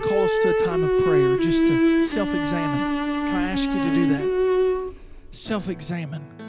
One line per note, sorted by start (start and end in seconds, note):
0.00 0.69 A4
0.69 1.38 F#4
1.38 2.08 E4
2.10 3.50 D4
3.50 4.19 C#4
4.19 4.89 F#4